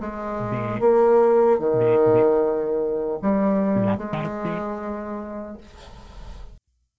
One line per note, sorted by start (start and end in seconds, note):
0.00 0.80 G#3
0.80 1.59 A#3
1.59 3.19 D#3
3.21 3.97 G3
3.97 5.57 G#3